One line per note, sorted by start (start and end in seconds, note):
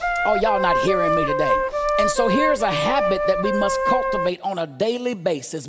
0.00 0.43 F5
0.44 0.86 C5
0.86 1.27 D5
1.27 1.70 C5
1.72 2.14 D5
2.15 2.58 C5
2.58 3.43 D5
3.43 4.29 C5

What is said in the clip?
Oh, y'all not hearing me today. And so here's a habit that we must cultivate on a daily basis.